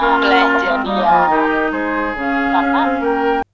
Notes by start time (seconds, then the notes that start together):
0.00 A#3 C#4 F4 A#4
0.65 G#3 C4
0.84 G3 A#3 D#4 D#5
1.06 F3 F4
1.27 D#3 D#4 G4
1.71 G#3 G#4 C5
2.14 C#3 C#4 F5
2.60 C#4
2.83 C4
3.00 A#3 A#4 G5